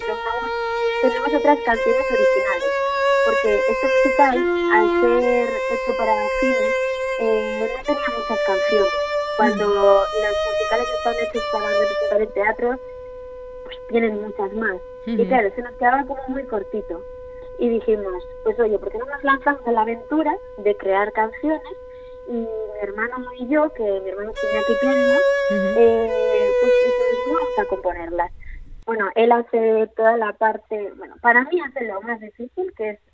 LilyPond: \new Staff \with { instrumentName = "violin" } { \time 4/4 \tempo 4 = 69 ais'2 c''4 cis''4 | c''4 f'4 c''2~ | c''4 d''2 dis''4~ | dis''4 d''4 b'2~ |
b'1~ | b'1~ | b'1 | cis''2 b'2 | }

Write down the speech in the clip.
From Now On, tenemos otras canciones originales, porque este musical, al ser hecho para cine, eh, no tenía muchas canciones. Cuando los musicales están hechos para representar el teatro, pues tienen muchas más. Y claro, se nos quedaba como muy cortito. Y dijimos, pues oye, ¿por qué no nos lanzamos a la aventura de crear canciones? Y mi hermano y yo, que mi hermano tiene aquí piano, eh, pues dijimos, vamos a componerlas. Bueno, él hace toda la parte, bueno, para mí hace lo más difícil, que es